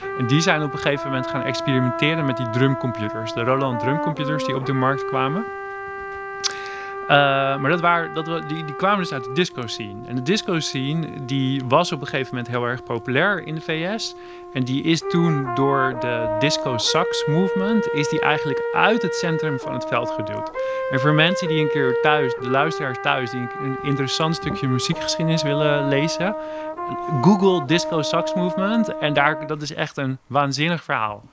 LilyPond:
\new Staff \with { instrumentName = "trombone" } { \time 4/4 \tempo 4 = 65 g'4 e'2. | d'8 c'8 g'2.~ | g'2~ g'16 f'4.~ f'16~ | f'1~ |
f'16 g'8 f'8 dis'4 ais'4.~ ais'16~ | ais'4~ ais'16 dis'4 c''4 ais'8.~ | ais'16 g'2~ g'8. dis'4~ | dis'4 f'4 dis'2 | }